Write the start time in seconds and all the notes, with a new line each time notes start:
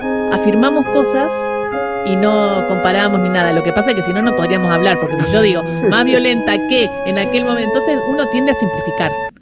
0.00 C4 D#4 G#4 G#5
0.83 G#3 G#4 C5
1.71 C#4 C#5 F5
2.55 B3
3.38 A#3 F#4 F#5
4.22 B3 B4 D#5
5.07 E3 E4 G#5
5.94 E4
6.34 D#4
6.77 C#4 C#5
7.22 B3
7.61 A3 A5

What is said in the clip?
afirmamos cosas y no comparamos ni nada. Lo que pasa es que si no, no podríamos hablar, porque si yo digo más violenta que en aquel momento, entonces uno tiende a simplificar.